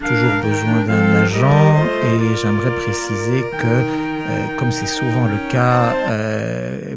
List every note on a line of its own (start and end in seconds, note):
0.00 0.42 A#3
0.00 0.44 D4
0.00 0.89 A#4
0.00 0.42 F5
0.42 0.86 D#3
0.42 0.66 D#4
0.42 0.86 G5
0.66 0.86 D4
0.86 1.32 F3
0.86 1.30 C4
0.86 1.30 A4
0.86 1.31 F5
1.30 1.73 G3
1.30 1.76 G4
1.30 1.73 A#4
1.30 2.19 D#5
1.73 2.17 A3
1.73 3.52 F4
1.73 2.17 C5
2.17 3.52 A#3
2.17 5.67 A#4
2.17 3.51 D5
3.51 4.81 D#3
3.51 6.11 D#4
3.51 5.69 G5
4.81 5.22 D#4
5.22 5.66 C#4
5.69 6.11 C4
5.69 6.11 C5
5.69 6.11 A5